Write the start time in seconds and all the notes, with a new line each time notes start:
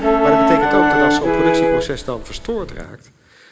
0.00 A3 C#4 A4 E5
0.59 D3 D4 F#5
1.22 E3 E4 G#4 B4